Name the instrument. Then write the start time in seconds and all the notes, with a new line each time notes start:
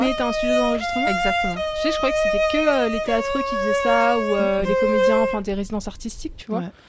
violin
0.00 D#5
0.79 F5
1.56 D#5
3.07 C#5
4.64 C5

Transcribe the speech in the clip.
mais t'as un studio d'enregistrement. Exactement. Tu sais, je croyais que c'était que euh, les théâtreux qui faisaient ça ou euh, les comédiens, enfin des résidences artistiques, tu vois.